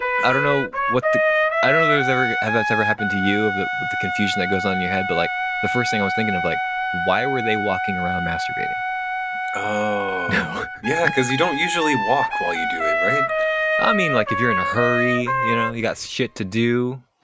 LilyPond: \new Staff \with { instrumentName = "trumpet" } { \time 4/4 \tempo 4 = 122 b'4. cis''8 dis''4 e''4 | fis''4 gis''4 fis''2~ | fis''1~ | fis''1~ |
fis''1~ | fis''2 gis''2 | a''4 gis''8 fis''8 e''4 dis''4~ | dis''4 cis''4 dis''4 c''4 | }